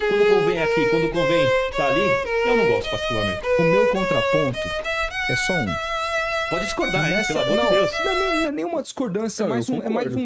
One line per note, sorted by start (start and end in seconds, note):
0.00 0.55 G#4
0.55 1.12 A#4
1.14 1.71 C5
1.72 2.24 C#5
2.24 2.81 A#4
2.83 3.40 D#5
3.42 3.94 B4
3.94 4.51 C#5
4.53 4.81 D#5
4.84 5.10 E5
5.10 5.66 F#5
5.66 6.79 E5
6.79 7.35 F#5
7.35 7.91 D5
7.92 8.48 E5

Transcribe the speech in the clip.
Quando convém aqui, quando convém tá ali, eu não gosto particularmente. O meu contraponto é só um. Pode discordar, hein? Nessa- Pelo amor não, de Deus. Não é, nem, não é nenhuma discordância, Não, é, mais eu um, é mais um